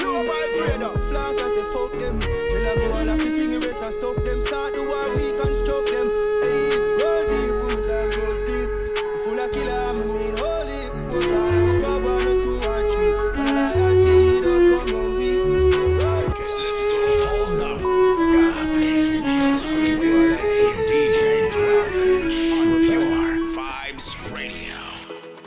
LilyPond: \new Staff \with { instrumentName = "viola" } { \time 4/4 \tempo 4 = 81 ais'4 gis'2 ais'4 | dis'4 gis'2.~ | gis'1~ | gis'2. f'4 |
fis'4 gis'4 cis'8 fis'4 f'8 | fis'2 gis'2 | fis'8 e'8 dis'4 cis'8 dis'8 e'8 gis'8 | a'4 gis'8 fis'8 e'2 | }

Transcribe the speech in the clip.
You fight freedom. Flash, I say fuck them. Till I go all off the swing race and stuff them. Start the war, we can stroke them. Hey, roll deep, put my dog roll deep. Full of killer, I'm a mean holy. Four gun, I'm a go one or two or three. When I loyalty, don't oh, come on we. Roll. Let's go. Hold the f- up. Wednesday DJ 12 inch on Pure Vibes Radio.